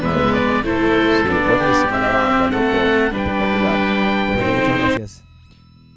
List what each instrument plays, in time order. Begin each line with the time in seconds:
0.00 cello G#3, viola B3, oboe B4 E5
0.33 oboe D5
0.63 cello A3, viola E4, oboe A4 C5
1.28 cello B3, viola D4, oboe D5
1.58 oboe G4
1.87 viola C4, cello C4, oboe E5
2.51 cello A3, oboe A4 F#5
3.11 cello G3, viola D4, oboe B4
3.17 oboe G5
4.39 cello C4, viola D#4, oboe C5